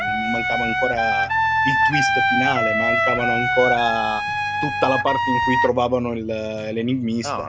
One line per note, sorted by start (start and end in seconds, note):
0.00 0.95 F#5
0.96 1.27 G5
1.29 1.92 A5
1.92 2.55 G5
2.55 3.18 E5
3.19 3.77 F#5
3.77 5.03 G#5
5.06 5.69 A#5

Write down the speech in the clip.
mancava ancora il twist finale, mancavano ancora tutta la parte in cui trovavano il- l'enigmista.